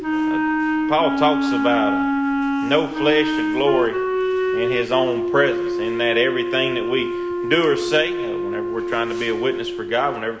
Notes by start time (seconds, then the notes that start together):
0.00 D#4
0.98 C#4
2.91 D#4
3.63 F4
3.89 F#4
4.85 F4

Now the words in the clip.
uh, Paul talks about uh, no flesh to glory in his own presence, in that everything that we do or say, uh, whenever we're trying to be a witness for God, whenever we're